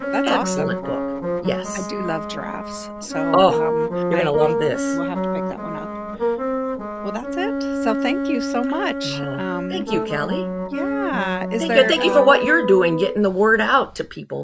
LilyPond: \new Staff \with { instrumentName = "bassoon" } { \time 4/4 \tempo 4 = 146 cis'4 fis4 cis4 f8 fis8 | gis2.~ gis8 cis'8~ | cis'8 ais4 f4 ais4 cis'8~ | cis'8 fis4 gis4. ais8 c'8~ |
c'8 gis4 cis'2~ cis'8~ | cis'1 | a8 gis8 fis4 cis'4 fis4~ | fis4 b2. | }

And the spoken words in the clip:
That's Excellent awesome. book. Yes. I do love giraffes. So, Oh, um, You're going to love this. We'll have to pick that one up. Well, that's it. So, thank you so much. Oh, um, Thank you, Kelly. Yeah. Is Thank there, you. Thank you for uh, what you're doing, getting the word out to people.